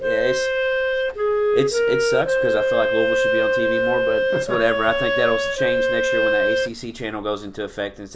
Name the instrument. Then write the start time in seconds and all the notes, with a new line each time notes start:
clarinet
0.00 C5
1.15 G#4
1.70 A#4
2.24 C5
4.46 C#5
5.57 C5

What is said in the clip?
Yeah, it's it's it sucks because I feel like Louisville should be on TV more, but it's whatever. I think that'll change next year when the ACC channel goes into effect and it's